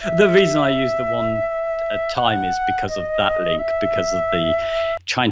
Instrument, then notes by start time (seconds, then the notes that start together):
flute
0.00 E5
2.14 F#5
2.87 D#5
3.57 E5